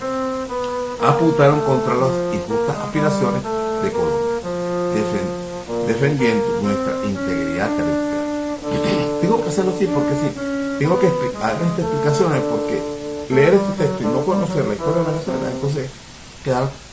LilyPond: \new Staff \with { instrumentName = "bassoon" } { \time 4/4 \tempo 4 = 122 c'4 b4 ais4 a4 | f4 ais8 gis8 g4 a4 | ais4 f2~ f8 ais,8~ | ais,8 ais4 c'4 cis'4 d'8~ |
d'4. d2~ d8 | d'4 cis'4 b4 gis4 | a4 d2 a8 g8 | fis8 d8 g8 fis8 e4 c4 | }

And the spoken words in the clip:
Apuntaron contra las injustas aspiraciones de Colombia, defen- defendiendo nuestra integridad territorial. tengo que hacerlo así porque sí, tengo que dar estas explicaciones porque leer este texto y no conocer la historia de Venezuela, entonces quedar